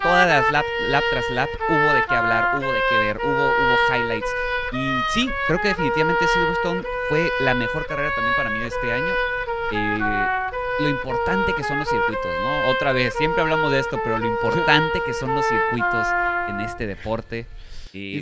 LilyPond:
\new Staff \with { instrumentName = "oboe" } { \time 4/4 \tempo 4 = 114 g'8 a'8 ais'2 a'4 | f'4 c''4 ais'2 | b'4 dis''4 cis''8 gis'8 ais'4~ | ais'4 b'2 cis''4~ |
cis''8 b'4. ais'8 gis'8 fis'4 | b'4 ais'4 gis'8 ais'8 c''4~ | c''4 ais'4. a'8 ais'4~ | ais'4 a'4 f'2 | }